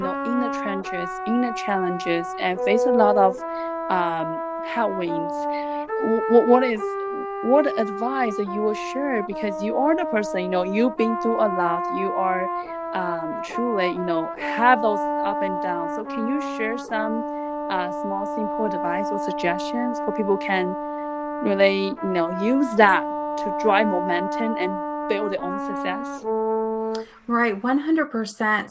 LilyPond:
\new Staff \with { instrumentName = "trombone" } { \time 4/4 \tempo 4 = 71 cis'4 fis'2 b4 | e'2 d'4 a'4 | g'2 f'4 dis'4~ | dis'4 f'2 e'4 |
f'8 e'8 d'2 cis'4 | d'1~ | d'2 e'4 d'4~ | d'2 cis'4 a4 | }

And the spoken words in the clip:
know, in the trenches, in the challenges, and face a lot of um, headwinds what what is what advice you will share because you are the person you know you've been through a lot you are um, truly, you know, have those up and down. So can you share some uh, small, simple advice or suggestions for people can really, you know, use that to drive momentum and build their own success? Right, 100%.